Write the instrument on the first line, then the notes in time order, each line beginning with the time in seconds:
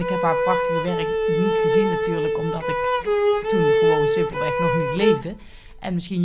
violin
0.00 B4
0.86 A4
2.61 B4
3.04 G#4
3.44 A4
4.32 B4
4.99 A4